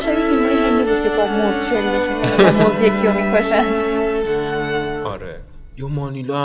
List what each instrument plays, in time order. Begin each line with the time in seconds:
0.00 cello C#4, viola E4, violin A4 E5
0.85 cello D4, viola D4, violin F#5
1.27 cello C#4
1.70 cello B3, violin B4
2.11 cello A3
2.53 cello G3, violin E5
3.37 cello A3, viola C#4, violin A4
4.24 cello D3, viola A3, violin F#5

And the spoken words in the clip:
شبیه فیلم های هندی بود که با موز شلیک می‌کنن با موز یکی رو می‌کشن. آره. یا مانیلا